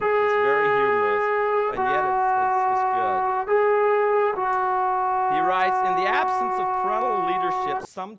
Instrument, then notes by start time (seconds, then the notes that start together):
trombone
0.00 G#4
1.76 F#4
3.47 G#4
4.36 F#4